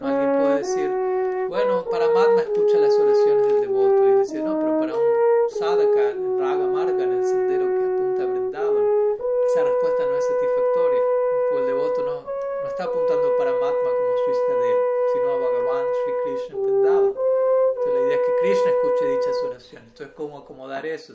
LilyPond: \new Staff \with { instrumentName = "horn" } { \time 4/4 \tempo 4 = 98 cis'4 fis'4. b'8 ais'4 | gis'2 g'4 dis'4 | ais'4 gis'4 fis'2~ | fis'2 gis'4 b'4~ |
b'1 | cis''4 b'2.~ | b'2. g'4 | c''4 b'2. | }